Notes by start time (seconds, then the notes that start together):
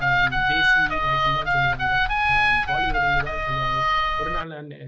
0.00 F5
0.31 F#5
0.89 D#5
1.45 F5
1.79 F#5
2.09 G#5
2.67 F#5
2.93 F5
3.25 D#5